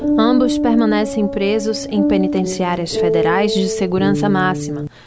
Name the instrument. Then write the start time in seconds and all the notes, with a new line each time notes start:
tuba
0.00 D4
0.98 C#4
1.94 D4
2.41 F#3
2.93 A3
3.97 D3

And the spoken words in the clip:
Ambos permanecem presos em penitenciárias federais de segurança máxima.